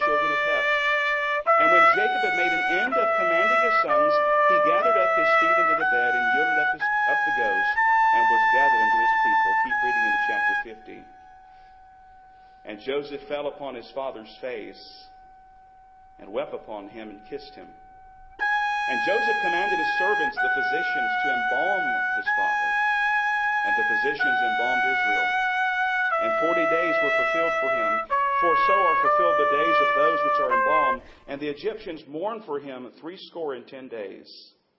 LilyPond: \new Staff \with { instrumentName = "trumpet" } { \time 4/4 \tempo 4 = 62 d''4. e''8 fis''4 e''4 | d''4 e''4 fis''4 gis''4 | a''2 gis''4 fis''4~ | fis''1~ |
fis''2. gis''4~ | gis''4 fis''2 gis''4~ | gis''4 fis''2 e''4~ | e''4 cis''4 d''4. c''8 | }